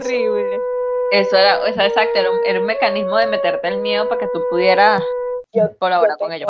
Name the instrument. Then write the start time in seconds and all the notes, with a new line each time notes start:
horn
0.00 B4
1.81 A#4
2.71 C#5
3.65 B4